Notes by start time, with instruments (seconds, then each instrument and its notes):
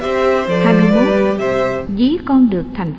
0.00 cello C4, viola G4, violin C5 E5
0.47 cello F3, viola A4, violin D5
0.90 cello G3, viola G4, violin B4
1.38 cello C3, violin C5 E5